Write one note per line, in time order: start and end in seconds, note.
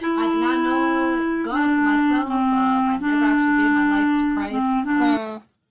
0.00 1.48 E4
1.51 2.25 D4
2.26 3.00 C4
3.00 4.48 D4
4.49 4.84 C4
4.84 5.17 D4